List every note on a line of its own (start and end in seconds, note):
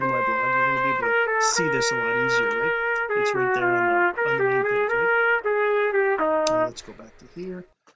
0.00 1.01 C5
1.01 1.26 A#4
1.26 1.52 A4
1.55 3.09 A#4
3.09 3.35 G#4
3.35 3.60 F#4
3.60 4.12 F4
4.16 4.39 A#4
4.39 4.63 G4
4.63 4.89 G#4
4.89 5.40 A#4
5.44 5.92 G#4
5.92 6.18 G4
6.19 6.71 D#4